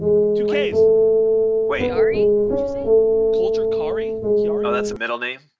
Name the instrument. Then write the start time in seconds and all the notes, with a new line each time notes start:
tuba
0.00 G#3
0.72 A3
1.79 B3
1.94 A3
2.13 G#3
2.50 C#4
2.84 A3
4.22 G#3